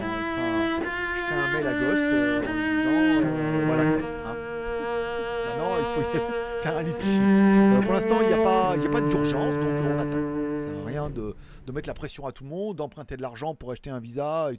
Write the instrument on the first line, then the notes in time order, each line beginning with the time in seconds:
cello
0.00 E4
0.84 F4
1.61 D4
2.45 D#4
3.23 D#3
4.00 A#3
7.02 G3
7.84 A3
8.63 D3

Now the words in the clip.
On fera Je ferai un mail à Ghost euh, en lui disant euh, voilà quoi. Hein Maintenant, il faut y aller faire un litchi. pour l'instant, il n'y a pas, a pas d'urgence, donc on attend. Ça sert à rien de, mettre la pression à tout le monde, d'emprunter de l'argent pour acheter un visa et